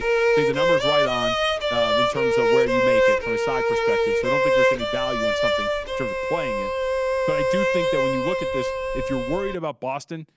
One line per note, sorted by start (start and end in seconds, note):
0.00 0.53 A#4
0.54 0.79 C5
0.79 1.06 D5
1.06 1.59 D#5
1.60 2.14 D5
2.15 2.66 A#4
2.66 3.20 C5
3.20 4.23 A#4
4.23 4.76 C5
4.78 5.85 D5
5.86 9.55 C5